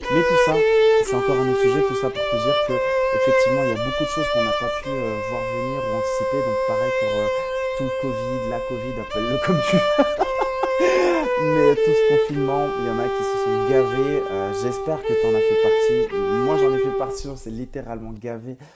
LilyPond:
\new Staff \with { instrumentName = "violin" } { \time 4/4 \tempo 4 = 112 b'4 a'4 g'2 | d''4 c''2 d''4~ | d''4 c''2.~ | c''1~ |
c''4 d''2 c''4~ | c''4 b'4 a'4 g'4~ | g'1 | a'2 g'2 | }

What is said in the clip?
Mais tout ça, c'est encore un autre sujet, tout ça pour te dire que effectivement il y a beaucoup de choses qu'on n'a pas pu euh, voir venir ou anticiper. Donc pareil pour euh, tout le Covid, la Covid, appelle-le comme tu veux. Mais tout ce confinement, il y en a qui se sont gavés. Euh, j'espère que tu en as fait partie. Moi, j'en ai fait partie. On s'est littéralement gavé